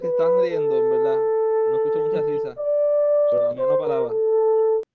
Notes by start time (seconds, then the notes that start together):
0.00 B4
0.50 A4
2.56 D5
3.56 C5
3.82 A#4
4.07 A4